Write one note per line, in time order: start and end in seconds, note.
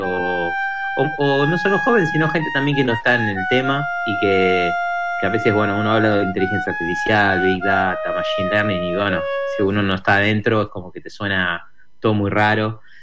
0.00 1.19 G5
1.19 2.39 G#5
2.39 2.69 A#5
2.70 2.86 G#5
2.87 3.02 A#5
3.04 3.34 G#5
3.34 3.62 F#5
3.62 6.35 F5
6.37 6.66 F#5
6.66 7.26 G#5
7.26 7.56 F#5
7.60 7.85 F5
7.85 9.06 D#5
9.08 9.69 C#5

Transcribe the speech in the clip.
o, o, no solo joven, sino gente también que no está en el tema y que que a veces, bueno, uno habla de inteligencia artificial, big data, machine learning, y bueno, si uno no está adentro es como que te suena todo muy raro.